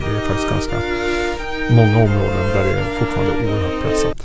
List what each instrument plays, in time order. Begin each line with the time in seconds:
0.00 cello D#4, viola G4, violin A#4 D#5
0.67 cello D4, viola F4, violin F5
1.37 viola D#4, cello D#4, violin G5
2.05 cello A3, violin C5 F5
2.77 cello A#3, viola D4, violin A#4
3.44 cello C4, viola D#4, violin D#5
3.82 violin A4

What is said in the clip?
Det är faktiskt ganska många områden där det är fortfarande oerhört pressat.